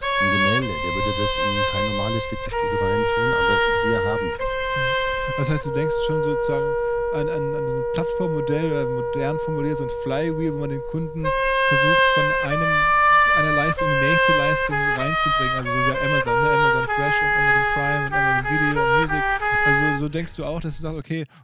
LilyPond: \new Staff \with { instrumentName = "oboe" } { \time 4/4 \tempo 4 = 96 cis''4 c''2. | ais'2. c''4~ | c''4 ais'2.~ | ais'1~ |
ais'2 c''2 | d''2 c''4. gis'8 | dis''4 cis''8 c''8 ais'4 gis'4~ | gis'4 g'8 gis'8 ais'8 g'8 gis'4 | }